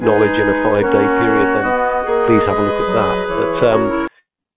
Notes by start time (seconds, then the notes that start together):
0.00 G#3 D#4 G#4 B4
0.78 A#3 C#4 F#4 C#5
1.62 B3 D#5
2.03 A#3 G#4
2.44 G#3 B4
2.86 F#3
3.27 E3 C#5
3.67 C#3 F#4 A#4
3.88 E4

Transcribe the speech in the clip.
knowledge in a five day period, then please have a look at that. But um,